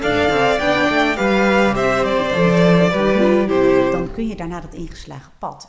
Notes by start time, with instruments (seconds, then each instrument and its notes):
0.00 cello D4, viola A4, violin D5 F5
0.29 cello C4
0.59 cello B3, viola D4, violin G5
0.88 cello A3
1.16 cello G3, viola G4, violin B4 F5
1.74 cello C4, violin C5 E5
2.04 violin D5
2.34 cello F3, viola A4
2.90 cello G3, viola G4, violin B4
3.18 viola F4
3.46 cello C3, viola E4, violin G4 C5